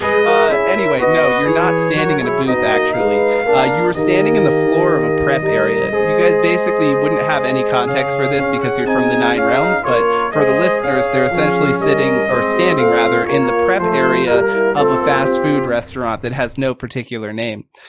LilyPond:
<<
  \new Staff \with { instrumentName = "trumpet" } { \time 4/4 \tempo 4 = 122 dis''4 e''4 dis''4 cis''4~ | cis''4 dis''4 f''2 | dis''1~ | dis''1 |
f''4. fis''8 gis''4 f''4 | cis''4 dis''4 f''2 | dis''2 f''4 cis''4 | c''4 ais'4 a'4 g'4 | }
  \new Staff \with { instrumentName = "horn" } { \time 4/4 b'8 ais'8 gis'8 ais'8 b'2 | ais'8 gis'8 fis'4 b'4 ais'4 | g'2. ais'4 | c''1 |
cis''4 gis'2. | ais'4 c''4 cis''4 gis'4 | ais'4 gis'8 fis'8 f'2~ | f'4. e'8 f'2 | }
  \new Staff \with { instrumentName = "trombone" } { \time 4/4 gis'8 fis'8 e'4 fis'4 gis'4 | fis'8 e'8 dis'2 d'4 | ais2. dis'4 | gis'1~ |
gis'4 cis'4 dis'4 cis'8 dis'8 | f'4 gis'2 cis'4~ | cis'4 c'2 ais4 | a4 ais4 c'2 | }
  \new Staff \with { instrumentName = "tuba" } { \time 4/4 gis4 cis'4 b4 e4 | fis4 b8 ais8 gis4 ais4 | dis2. g4 | gis1 |
cis4 cis'4 c'4 cis'4 | ais4 gis4 cis'4 f4 | g4 gis4 a4 ais4 | f4 g4 a8 ais8 c'4 | }
>>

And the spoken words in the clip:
Uh, anyway, no, you're not standing in a booth, actually. Uh, you were standing in the floor of a prep area. You guys basically wouldn't have any context for this because you're from the Nine Realms, but for the listeners, they're essentially sitting or standing rather in the prep area of a fast food restaurant that has no particular name.